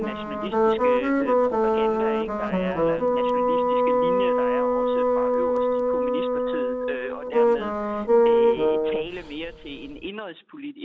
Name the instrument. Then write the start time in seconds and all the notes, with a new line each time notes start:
bassoon
0.00 G#3
0.50 A3
0.77 B3
1.00 C#4
1.24 B3
1.50 A3
2.27 G#3
2.50 F#3
2.74 E3
2.97 B3
7.32 A#3
7.58 G#3
8.06 A#3
8.55 D#3